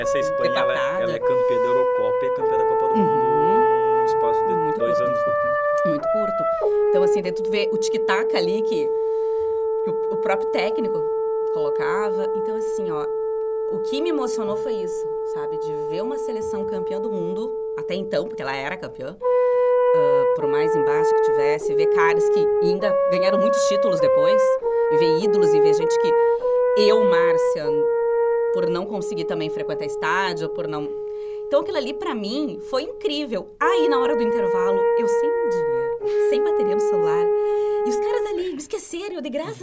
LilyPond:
\new Staff \with { instrumentName = "horn" } { \time 4/4 \tempo 4 = 50 cis''4 b'4 a'2 | d''4 e''8 gis'8 a'2~ | a'1~ | a'1 |
b'4 a'4 gis'4 cis''4 | c''8 ais'8 gis'8 ais'8 b'4 ais'4 | gis'1 | ais'2 gis'2 | }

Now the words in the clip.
Essa Espanha, ela, é- ela é campeã da Eurocopa e é campeã da Copa do Mundo num espaço de Uhum. Muito dois curto. anos. né? muito curto. Então, assim, daí tu vê o tic-tac ali que, que o, o próprio técnico colocava. Então, assim, ó, o que me emocionou foi isso, sabe? De ver uma seleção campeã do mundo, até então, porque ela era campeã, ah, por mais embaixo que tivesse, ver caras que ainda ganharam muitos títulos depois, e ver ídolos e ver gente que eu, Márcia, por não conseguir também frequentar estádio, por não. Então aquilo ali pra mim foi incrível. Aí na hora do intervalo, eu sem dinheiro, sem bateria no celular, e os caras ali me esqueceram, eu de graças